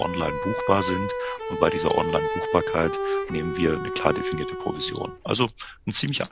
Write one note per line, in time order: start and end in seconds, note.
0.00 1.38 B4
1.38 2.79 A4
2.80 3.27 G4
3.29 5.17 F#4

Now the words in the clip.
online buchbar sind. Und bei dieser Online-Buchbarkeit nehmen wir eine klar definierte Provision. Also ein ziemlich